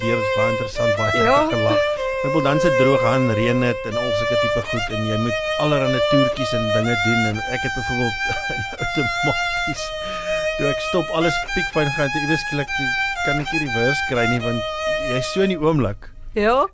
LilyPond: \new Staff \with { instrumentName = "violin" } { \time 4/4 \tempo 4 = 123 c''4. d''8 e''4 d''4 | c''1 | d''4. dis''16 f''16 dis''2 | d''4 dis''4 f''4 g''4~ |
g''2 f''2 | dis''2. f''8 g''8 | gis''2 g''4 f''8 g''16 gis''16 | g''4 f''8 dis''2~ dis''8 | }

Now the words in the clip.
deur. Dit is baie interessant, baie ja. lekker gelag. Maar ek wil dan se droog aan reën dit en al sulke tipe goed en jy moet allerlei toertjies en dinge doen en ek het byvoorbeeld in die outomaties toe ek stop alles piekfyn gaan te iewes skielik kan ek nie reverse kry nie want jy's so in die oomblik. Ja.